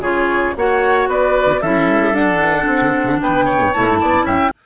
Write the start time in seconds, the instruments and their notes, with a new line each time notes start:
0.00 bassoon C#3, clarinet F4, oboe G#4, flute C#5
0.56 bassoon A#3, clarinet F#4, oboe C#5, flute F#5
1.07 bassoon B3, oboe B4, flute D5
1.61 bassoon C#4, clarinet E4, oboe A4, flute E5
2.12 bassoon D4, clarinet D4, flute F#5
2.66 bassoon C4
3.21 bassoon B3, oboe B4, flute G5
3.44 oboe C#5
3.73 bassoon A3, clarinet E4, flute A5
4.00 bassoon B3, oboe D5
4.23 bassoon C#4, oboe E5, flute G5